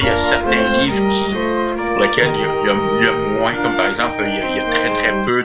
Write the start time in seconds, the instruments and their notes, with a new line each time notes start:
0.00 double bass A#3, horn D4, flute F4, oboe A#4
0.45 double bass A3, horn C4, oboe C5
0.86 double bass G3, horn G4, flute A#4, oboe D#5
1.32 double bass A3, horn F4, flute C5
1.75 double bass A#3, flute A#4, oboe D5
2.17 double bass D#3, horn G4, oboe D#5
3.51 double bass D4, horn F4, oboe F5
3.98 double bass D#4, horn D#4, oboe G5
4.19 double bass D4
4.40 double bass C4, flute C5
4.63 double bass A#3
4.86 double bass G#3
5.08 double bass G3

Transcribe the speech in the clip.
Il y a certains livres qui, pour lesquels il y, a, moins, comme par exemple, il y, a, très très peu